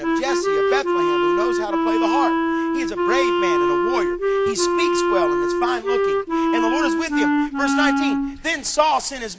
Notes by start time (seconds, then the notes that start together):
0.00 E4
0.24 F4
0.42 G4
0.82 F4
1.67 E4
2.93 F4
4.18 G4
4.55 F4
5.82 G4
6.27 E4
7.06 D4
7.49 C#4